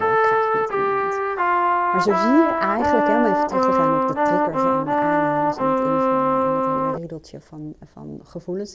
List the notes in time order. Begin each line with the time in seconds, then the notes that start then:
0.00 A4
0.69 G4
1.37 F4
2.09 E4
2.80 D4
3.51 C4
4.15 D4
4.53 C4
4.86 D4
5.58 C4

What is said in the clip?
krijgt met iemand. Maar zo zie je eigenlijk, hè, om even terug te gaan op de triggers en de aannames en het invullen en dat hele riedeltje van, van gevoelens.